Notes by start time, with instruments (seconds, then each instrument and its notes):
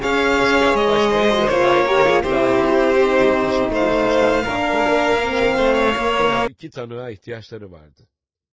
0.00 cello C#4, horn G#4, violin C#5 F5
0.74 cello G#3, violin D#5
1.10 violin C5
1.31 horn F#4
1.48 cello A#3, horn F4, violin C#5
1.86 horn G4, violin A#4
2.04 horn F4, violin G#4
2.22 cello C4, horn E4, violin G4 C5
2.98 horn D#4
3.69 cello A3, violin C5 F5
4.43 cello A#3, horn D4, violin A#4
5.21 horn C4
5.56 cello A3, violin C5
5.74 violin C#5
5.93 horn A#3, cello A#3